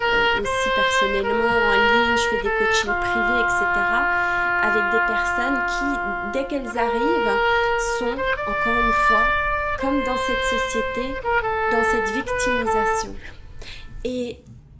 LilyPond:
\new Staff \with { instrumentName = "oboe" } { \time 4/4 \tempo 4 = 147 ais'4 c''2 ais'4~ | ais'2 a'4 f'4~ | f'1~ | f'1~ |
f'8 ais'2.~ ais'8 | c''8 d''2.~ d''8 | c''2.~ c''8 ais'8 | a'2 b'4 a'4 | }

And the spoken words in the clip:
euh, aussi personnellement en ligne, je fais des coachings privés, etc. avec des personnes qui, dès qu'elles arrivent, sont, encore une fois, comme dans cette société, dans cette victimisation. Et